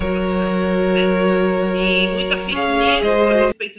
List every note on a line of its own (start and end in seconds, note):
0.00 2.51 F#3
0.00 2.54 F#4
0.00 2.50 A#4
0.00 2.52 C#5
2.50 3.01 C#4
2.50 3.29 G#4
2.50 3.01 C#5
2.50 3.02 F5
3.02 3.52 G#3
3.02 3.52 C5
3.02 3.52 D#5
3.30 3.52 F#4